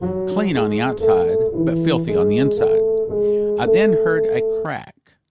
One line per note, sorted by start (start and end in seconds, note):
0.01 0.53 F#3
0.53 1.00 G#3
1.00 1.52 A3
1.54 2.06 E3
2.07 2.57 G#3
2.57 3.08 A3
3.09 3.60 G#3
3.64 4.66 A3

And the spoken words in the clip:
clean on the outside, but filthy on the inside. I then heard a crack,